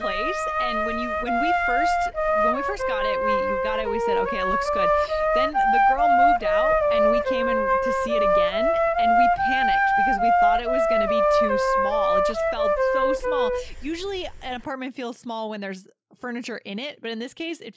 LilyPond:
\new Staff \with { instrumentName = "flute" } { \time 4/4 \tempo 4 = 141 dis''2. f''4~ | f''4 dis''4 cis''8 c''4.~ | c''4 ais'4 cis''4 d''4 | dis''4 g''4 f''4 dis''4 |
d''4 c''2 d''4 | e''4 f''4 g''2 | f''4 e''4 d''4 c''4 | d''4 e''8 d''8 c''4 b'4 | }